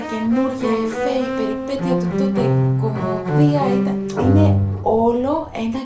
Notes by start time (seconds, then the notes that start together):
0.00 D#4
0.31 C4
0.62 A3
0.92 B3
1.19 C4
1.80 F3
2.10 G3
2.37 C3
2.99 F#3
3.28 D3
3.58 G3
4.20 G2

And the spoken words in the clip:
καινούργια εφέ, η περιπέτεια του τότε, η κωμωδία. Ήταν... Είναι όλο ένα